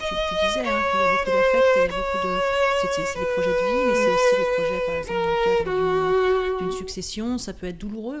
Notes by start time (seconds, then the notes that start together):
0.00 D#5
0.64 C#5
1.25 C5
1.90 C#5
3.15 B4
5.07 A#4
5.65 F#4